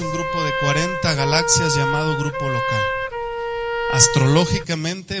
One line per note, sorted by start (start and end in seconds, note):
0.00 1.17 C5
1.17 2.32 A#4
2.32 3.10 C5
3.11 4.64 A#4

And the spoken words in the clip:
a un grupo de 40 galaxias llamado grupo local. Astrológicamente